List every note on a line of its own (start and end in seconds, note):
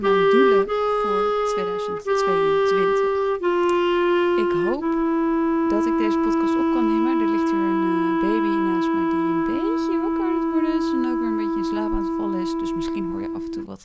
0.02 0.65 G4
0.65 2.01 G#4
2.05 3.40 G4
3.40 4.76 F4
4.77 13.64 E4